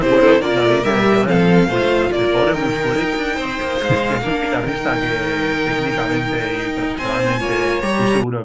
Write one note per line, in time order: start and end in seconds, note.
0.00 0.41 C4
0.00 0.41 E4
0.00 0.21 G4
0.00 0.41 C5
0.21 0.41 A4
0.41 0.62 A#3
0.41 0.84 F4
0.41 1.26 A#4
0.41 0.83 D5
0.63 0.84 A3
0.83 1.25 G3
0.83 1.26 G4
0.83 1.26 E5
1.25 1.67 F3
1.25 1.70 C4
1.25 1.67 A4
1.25 2.12 F5
1.67 2.10 A3
1.67 2.53 F4
1.67 2.10 C5
2.11 2.53 A#3
2.11 3.35 A#4
2.11 2.54 D5
2.53 2.95 D#3
2.53 4.22 D#4
2.53 3.80 G5
2.95 3.16 D#4
3.16 3.37 D4
3.35 3.59 C4
3.35 4.20 C5
3.61 3.80 A#3
3.80 4.21 G#3
3.80 4.66 F5
4.21 4.63 A#3
4.21 4.65 D4
4.21 6.95 A#4
4.64 6.55 D#3
4.64 7.39 D#4
4.64 6.97 G5
6.55 6.97 D#4
6.97 7.40 C4
6.97 7.39 C5
6.97 7.81 G#5
7.39 7.82 A#3
7.39 7.81 F4
7.39 8.24 C#5
7.81 8.24 G3
7.81 8.23 G4
7.81 8.24 A#5